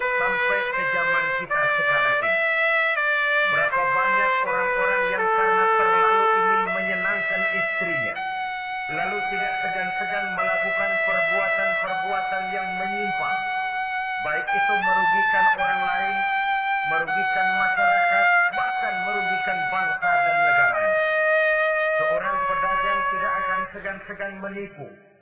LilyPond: \new Staff \with { instrumentName = "trumpet" } { \time 4/4 \tempo 4 = 81 b'4 c''4 d''4 e''4 | d''4 c''4 b'4 a'4~ | a'4 e''2 fis''4~ | fis''2 e''2 |
fis''2.~ fis''8 g''8 | a''4 g''2 fis''4 | f''4 fis''2 f''4 | dis''2 cis''2 | }